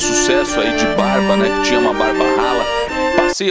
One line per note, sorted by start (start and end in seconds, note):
0.00 0.49 D4
0.00 0.47 F4
0.00 1.80 D5
0.00 0.47 A5
0.47 0.72 A#3
0.47 0.95 D4
0.47 0.95 G5
0.72 0.95 A3
0.95 1.43 G3
0.95 1.67 G4
0.95 1.43 A#5
1.43 1.89 D4
1.43 1.91 A5
1.67 1.91 F#4
1.80 1.90 C5
1.89 2.37 D#4
1.89 2.64 G4
1.89 2.14 A#4
1.89 2.14 G5
2.14 2.39 C5
2.14 2.38 A5
2.39 2.63 D4
2.39 2.87 D5
2.39 2.88 A#5
2.63 2.87 A#3
2.63 2.88 A#4
2.88 3.12 C4
2.88 3.12 D#4
2.88 3.33 C5
2.88 3.33 A5
3.12 3.33 D4
3.12 3.33 F4